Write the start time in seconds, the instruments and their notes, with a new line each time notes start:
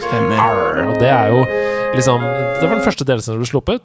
0.00 tuba A#3, trombone F4, horn A#4, trumpet C#5
0.73 tuba C4, trombone D#4, horn G#4, trumpet D#5
1.09 horn A#4
1.43 tuba G#3, trombone G#4, horn C5
2.19 tuba C#4, horn C#5, trumpet F5
2.58 tuba C4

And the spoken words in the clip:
Arr, og det er jo liksom Det var den første delelsen som ble sluppet.